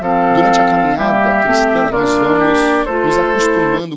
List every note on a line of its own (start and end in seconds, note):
0.00 0.95 F3
0.00 0.97 C4
0.00 0.98 A4
0.00 0.96 F5
0.96 1.44 G3
0.96 1.43 A#3
0.96 1.92 G4
0.96 1.91 E5
1.43 1.90 A3
1.43 1.91 C4
1.90 2.85 A#3
1.90 2.88 D4
1.90 2.39 F4
1.90 2.85 D5
2.39 2.85 G4
2.85 3.81 A3
2.85 3.35 F4
2.85 3.80 A4
2.85 3.80 C5
3.36 3.81 E4